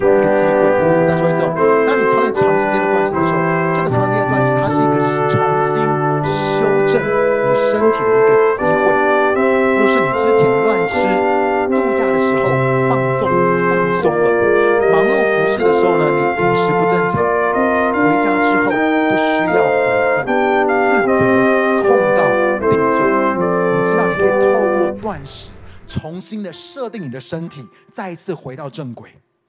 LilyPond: <<
  \new Staff \with { instrumentName = "trumpet" } { \time 4/4 \tempo 4 = 77 g'2 c''4 b'4 | c''4 d''4 a'2 | b'2 c''4 d''4 | e''4 f''2 e''4~ |
e''4 c''4 d''4 dis''4 | f''2 d''8 dis''8 f''4 | g''4 f''4 g''8 f''8 dis''4 | d''4 c''4 d''2 | }
  \new Staff \with { instrumentName = "horn" } { \time 4/4 d'4 e'4. fis'8 g'4~ | g'2 fis'2 | g'4 b'4 a'4 g'4~ | g'4 a'4 g'2~ |
g'4 gis'4 f'4 g'4 | f'4 a'4 ais'2~ | ais'4 c''4 g'2~ | g'8 f'8 e'4 a'4 g'8 f'8 | }
  \new Staff \with { instrumentName = "trombone" } { \time 4/4 b2 c'4 d'4 | e'4 d'2.~ | d'4 e'2 d'4 | c'2 d'4 c'4~ |
c'2 ais2 | c'4 f'2. | dis'2 d'4 c'4 | b4 c'2 b4 | }
  \new Staff \with { instrumentName = "tuba" } { \time 4/4 g4 e4 a4 g4 | e4 b,8 c8 d2 | g4 gis4 a4 b4 | c'4 a4 b4 c'4 |
c4 f4 ais8 gis8 g4 | a4 f4 ais8 c'8 d'4 | dis'4 a4 b4 c'4 | g4 a8 g8 f4 g4 | }
>>